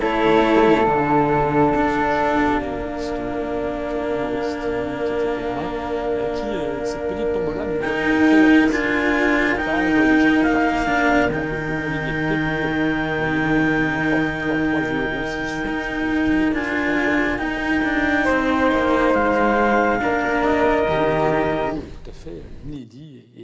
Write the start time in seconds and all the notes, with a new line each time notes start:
0.00 A3 E4 A4 C#5
0.85 D3 D4 F5
1.74 D4
2.61 A#3 A#4
7.80 D#4 G5
8.71 D4 F4 G#5
9.55 D#4 G5
10.43 A#3 F5
10.85 D4
11.29 D#3 D#4 G5
15.66 D#4
16.52 D4 F4 G#5
17.37 D#4 G5
17.83 D4
18.24 C4 C5
18.72 A#3
19.13 G#3 F5
19.99 A#3 D4 A#4
20.43 D#5
20.87 D#3 G4